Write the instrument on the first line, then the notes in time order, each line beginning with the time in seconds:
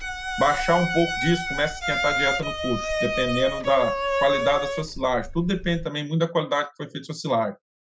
violin
0.00 F#5
1.81 F5
2.42 D#5
3.63 C#5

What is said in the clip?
baixar um pouco disso, começa a esquentar a dieta no puxo, dependendo da qualidade da sua silagem. Tudo depende também muito da qualidade que foi feita a sua silagem